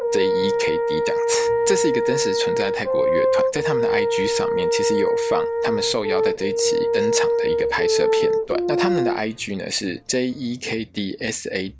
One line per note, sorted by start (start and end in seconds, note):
0.00 2.82 A#4
2.83 3.54 C5
3.54 6.01 A#4
6.01 6.37 A4
6.39 7.76 A#4
7.76 8.46 A4
8.50 9.21 F4